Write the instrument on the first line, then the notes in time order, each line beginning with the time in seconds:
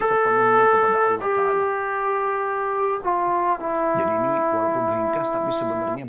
trombone
0.00 A4
1.20 G4
3.03 F4
3.59 E4